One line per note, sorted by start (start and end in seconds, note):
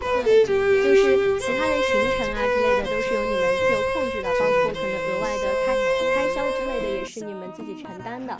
0.01 0.24 B4
0.24 0.47 A4
0.47 1.40 G4
1.40 2.34 C5
2.35 2.83 B4
2.84 4.23 C5
4.23 4.70 B4
4.74 7.08 C5